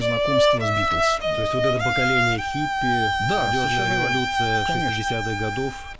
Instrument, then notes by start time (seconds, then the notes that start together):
violin
0.00 D5
0.60 E5
1.20 D#5
1.80 F5
2.38 G5